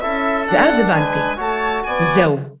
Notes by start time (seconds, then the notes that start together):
0.00 C#4 E4 A4 E5
0.46 D4 F#5
0.93 G#3 B4 G#5
1.36 A3 F#4 C#5 A5
1.83 B3 D5 G#5